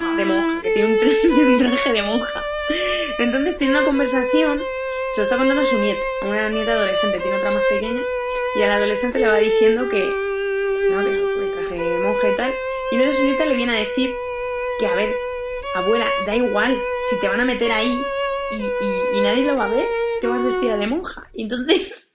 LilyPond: \new Staff \with { instrumentName = "violin" } { \time 4/4 \tempo 4 = 92 e'4 a'4 b'8 cis''8 d''4~ | d''4. c''8 b'4 c''4~ | c''2 d''4 c''4 | b'2 a'4 g'4~ |
g'2 b'4 c''4~ | c''4 b'2. | cis''4 b'2 cis''4~ | cis''8 b'4. ais'4 fis'4 | }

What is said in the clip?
monja. de monja, que tiene un, tra- un traje de monja. Entonces tiene una conversación, se lo está contando a su nieta, a una nieta adolescente, tiene otra más pequeña, y al adolescente le va diciendo que, bueno, que el traje de monja y tal, y entonces su nieta le viene a decir que, a ver, abuela, da igual, si te van a meter ahí y, y- y nadie lo va a ver, que vas vestida de monja. Y entonces